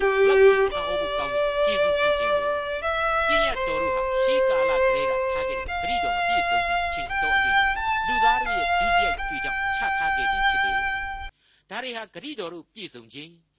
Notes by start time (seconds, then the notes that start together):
0.00 G4
0.71 D5
2.82 E5
3.54 C5
5.67 F5
7.08 G5
7.76 A5
8.45 F5
9.18 G5